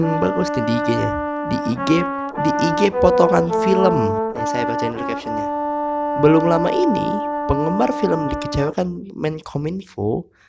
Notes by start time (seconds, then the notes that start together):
0.01 D4
1.75 C#4
2.36 D4
2.91 B3
3.47 A3
4.35 D4
4.94 C#4
5.23 D4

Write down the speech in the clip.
bagus nih di IG-nya. Di IG di IG potongan film. Nih saya bacain dulu captionnya. Belum lama ini, penggemar film dikecewakan Menkominfo